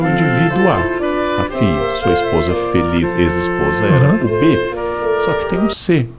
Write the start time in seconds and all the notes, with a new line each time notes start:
0.00 F3 C4 A4 F5
0.48 F4 C5
0.75 E4
0.99 D4 B4 D5
1.48 C4 G4 C5 E5
1.77 A#3
2.01 A3 F4 F5
2.24 E5
2.49 A#3 D5
2.75 A#4
2.99 F3 A4 C5
4.26 A3 C5
4.71 A#3 A#4 D5
5.01 A3
5.27 G4
5.50 G3 D#5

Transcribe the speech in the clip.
o indivíduo A, Rafinha, sua esposa feliz, ex-esposa, era Aham. o B. Só que tem um C,